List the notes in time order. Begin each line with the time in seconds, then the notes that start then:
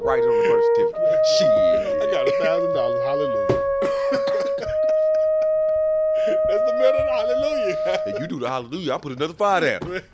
0.00 A#4
0.93 D#5
1.85 C#5
4.62 D#5